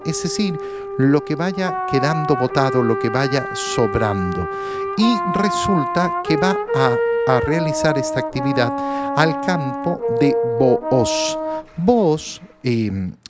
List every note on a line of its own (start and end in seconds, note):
0.00 1.65 G4
1.65 2.48 F#4
2.48 4.98 G4
5.00 6.25 F4
6.25 6.66 G#4
6.67 7.50 A#4
7.50 8.33 D#4
8.33 9.97 C#4
9.97 10.81 A#3
10.81 11.64 D#4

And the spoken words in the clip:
es decir, lo que vaya quedando botado, lo que vaya sobrando. Y resulta que va a, realizar esta actividad al campo de Booz. Booz em,